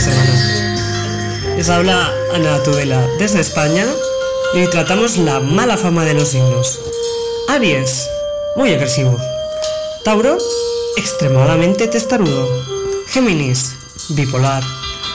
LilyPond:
\new Staff \with { instrumentName = "horn" } { \time 4/4 \tempo 4 = 147 f'2.~ f'8 g'8 | gis'8 ais'8 c''2 ais'4 | c''8 d''4 c''2~ c''8 | b'8 a'4 g'8 a'8 b'4 c''8~ |
c''8 ais'2 c''4 d''8~ | d''2~ d''8 dis''4.~ | dis''8 ais'2~ ais'8 c''4~ | c''4 d''8 c''8 b'4 g'4 | }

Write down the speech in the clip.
semana. Les habla Ana Tudela desde España y tratamos la mala fama de los signos. Aries, muy agresivo. Tauro, extremadamente testarudo. Géminis, bipolar.